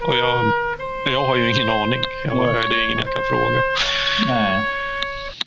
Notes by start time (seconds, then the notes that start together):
0.00 A#4
0.78 C5
2.28 C#5
3.05 C5
3.79 C#5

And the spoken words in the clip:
Och jag, jag har ju ingen aning. Jag, det är ingen jag kan fråga. Nej.